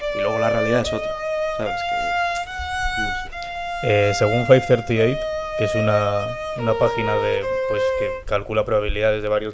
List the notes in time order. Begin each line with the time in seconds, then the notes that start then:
0.00 D5
0.84 D#5
1.65 F5
2.46 F#5
3.31 F5
4.95 D#5
6.58 A#4
7.41 C5